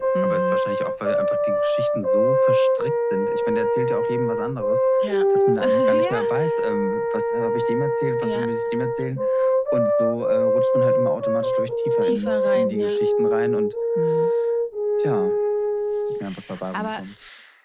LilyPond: \new Staff \with { instrumentName = "horn" } { \time 4/4 \tempo 4 = 118 c''2 d''2 | c''4. ais'2~ ais'8~ | ais'4 c''4 g'4 c''4 | ais'1~ |
ais'2 c''4 d''4 | c''2 cis''8 c''8 ais'4 | c''4 gis'2 ais'4~ | ais'4 gis'2. | }